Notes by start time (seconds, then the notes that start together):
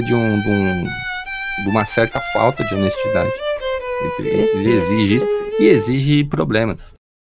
0.00 G5
0.84 F#5
1.25 G5
1.67 A5
1.89 G5
2.11 F5
2.56 E5
2.75 D5
2.95 C5
3.37 D5
3.60 C5
3.80 B4
4.23 A4
4.65 B4
5.08 G#4
5.50 A4